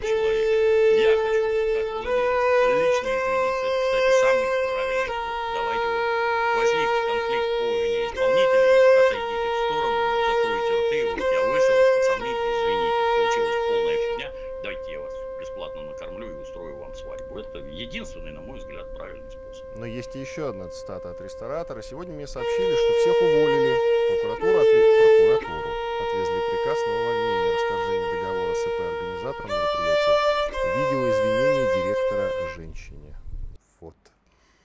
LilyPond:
\new Staff \with { instrumentName = "violin" } { \time 4/4 \tempo 4 = 59 a'2 b'4 c''4~ | c''4 ais'2. | c''4 ais'2 c''4 | ais'2 c''2~ |
c''1~ | c''2 ais'2 | a'4 ais'2.~ | ais'4 d''4 c''2 | }